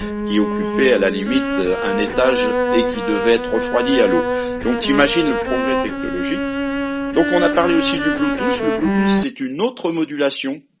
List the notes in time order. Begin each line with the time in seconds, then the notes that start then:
0.00 G#3
1.25 C#4
1.65 A#3
2.12 B3
2.94 A#3
3.35 B3
4.63 A#3
4.83 G#3
5.03 A#3
5.45 C4
5.89 C#4
7.14 D4
7.57 C#4
7.98 D4
8.18 C#4
8.38 B3
8.58 A3
8.84 G3